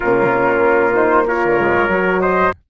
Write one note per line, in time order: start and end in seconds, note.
0.00 1.59 A#3
0.00 0.92 C#4
0.00 1.26 F4
0.00 0.94 A#4
0.92 1.24 D#4
0.92 1.26 C5
1.26 1.89 F4
1.26 2.21 A#4
1.26 2.20 C#5
1.59 1.88 G#3
1.88 2.51 F#3
1.88 2.52 F#4
2.20 2.53 C5
2.20 2.52 D#5